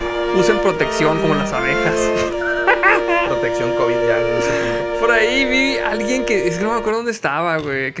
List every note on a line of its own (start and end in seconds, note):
0.00 0.76 A#3
0.00 0.76 F4
0.00 1.54 A#4
0.00 0.77 D5
0.77 1.15 A3
0.77 1.54 G4
0.77 1.52 D#5
1.17 1.50 G3
1.50 2.27 A3
1.50 6.91 F4
1.50 2.30 C5
1.50 1.90 F5
1.94 2.31 D#5
2.30 6.91 A#3
2.30 6.91 A#4
2.30 6.91 D5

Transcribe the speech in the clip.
Usen protección como las abejas. Protección COVID ya en ese punto. Por ahí vi a alguien que, es que no me acuerdo dónde estaba, güey, que